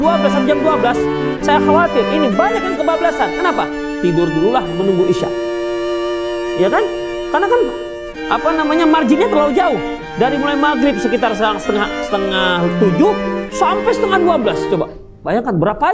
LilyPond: <<
  \new Staff \with { instrumentName = "violin" } { \time 4/4 \tempo 4 = 129 d''4 b'4 a'4 g'4 | d''4 e''4 fis''2 | a''2 ais''2~ | ais''1~ |
ais''4. g''2 f''8~ | f''4. g''2~ g''8~ | g''4 f''4 dis''4 d''4~ | d''4 c''2 ais'4 | }
  \new Staff \with { instrumentName = "violin" } { \time 4/4 g'2 fis'4 d'4 | b'4 a'2.~ | a'4 d''2.~ | d''1~ |
d''4. ais'4 c''4.~ | c''8 ais'2.~ ais'8 | dis''4. d''4 c''4 b'16 a'16 | b'4 c''4 gis'4 g'4 | }
  \new Staff \with { instrumentName = "viola" } { \time 4/4 b8 c'8 d'4. c'8 b4 | g'4 cis'4 d'2~ | d'4 f'2.~ | f'1~ |
f'4. dis'2~ dis'8~ | dis'8 d'4 dis'2 f'8 | dis'8 d'8 c'8 d'8 dis'8 g'8 gis'8 d'8 | g'8 f'8 dis'2. | }
  \new Staff \with { instrumentName = "cello" } { \time 4/4 g4 b,8 c8 d4 g,4 | g4 a4 d'2~ | d'2 ais2~ | ais1~ |
ais4. dis'8 d'8 c'8 ais8 gis8~ | gis8 ais4 dis4 dis'4 d'8 | c'8 ais8 a8 b8 c'4 f4 | g4 gis4 gis,4 dis4 | }
>>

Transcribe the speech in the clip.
12 atau jam 12, saya khawatir ini banyak yang kebablasan. Kenapa? Tidur dululah menunggu Isya. Ya kan? Karena kan apa namanya marginnya terlalu jauh. Dari mulai maghrib sekitar setengah setengah tujuh sampai setengah dua belas. Coba bayangkan berapa